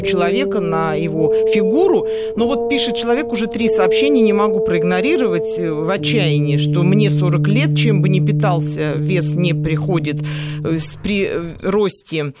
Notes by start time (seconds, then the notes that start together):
0.00 G3
1.15 A3
2.39 A#3
3.59 A3
5.96 D3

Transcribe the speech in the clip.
человека, на его фигуру. Но вот пишет человек уже три сообщения, не могу проигнорировать э, в отчаянии, что мне 40 лет, чем чем бы ни питался, вес не приходит. Э, при э, росте